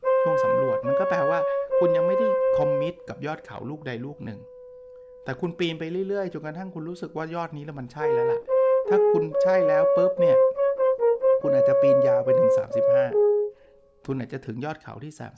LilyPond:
\new Staff \with { instrumentName = "horn" } { \time 4/4 \tempo 4 = 142 c''2 cis''2 | c''2. b'4~ | b'1~ | b'1~ |
b'2. ais'4 | c''4 gis'4 cis''2 | c''4 cis''8 c''8 ais'8 c''8 cis''4~ | cis''4 c''4 cis''4 gis'4 | }